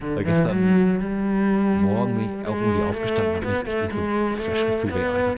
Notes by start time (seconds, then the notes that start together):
0.00 D3
0.24 E3
0.50 F#3
0.99 G3
2.45 G#3
2.93 A3
3.43 B3
3.65 A3
3.91 G#3
4.37 A3
4.90 B3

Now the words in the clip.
Also gestern Morgen bin ich auch irgendwie aufgestanden, habe mich echt nicht so Fresh-Gefühl, weil ich auch einfach